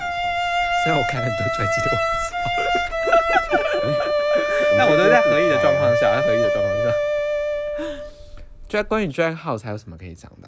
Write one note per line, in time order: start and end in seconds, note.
0.00 1.15 F5
1.15 2.31 E5
2.31 2.89 F5
2.91 3.48 E5
3.48 8.10 D5